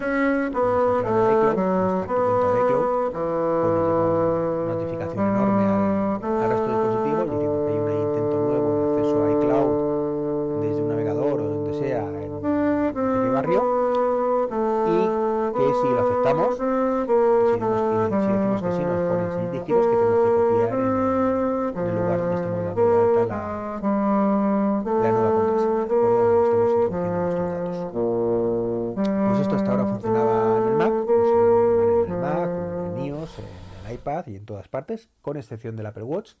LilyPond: \new Staff \with { instrumentName = "bassoon" } { \time 4/4 \tempo 4 = 58 cis'8 b8 a8 fis8 b4 e4~ | e4 g4 a4 d4~ | d1 | d'8 c'8 b4 a4 b4 |
c'8 ais8 a8 g8 f4 ais4 | c'4 f4 ais8 gis8 g4 | a4 ais4 f4 ais,4 | g4 a4 ais4 f4 | }